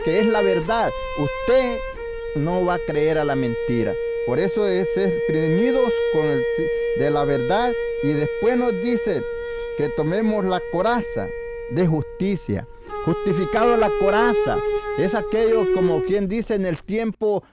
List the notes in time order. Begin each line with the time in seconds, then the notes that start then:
0.00 A#4
0.66 C5
1.96 A#4
12.89 G#4
15.48 F#4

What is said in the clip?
que es la verdad, usted no va a creer a la mentira. Por eso es ser primidos con el de la verdad. Y después nos dice que tomemos la coraza de justicia. Justificado la coraza. Es aquello como quien dice en el tiempo